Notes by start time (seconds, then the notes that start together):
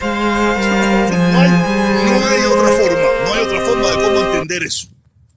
0.00 G#3 C5 F5
0.55 G3 A#4
1.09 F3 G#4 G#5
1.65 G3
2.23 G#3 C5
2.78 A#3
3.32 C4 G4 D#5